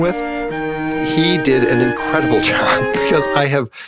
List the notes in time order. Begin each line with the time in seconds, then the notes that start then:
0.00 A#3 D4 A#4 F5
0.49 D#3 D#4 G5
0.98 D#4
1.47 D4 F4 G#5
1.96 D#4 G5
2.43 C4 C5 G#5
2.71 G#4
2.93 C#4 C#5 A#5
3.18 D#4 G4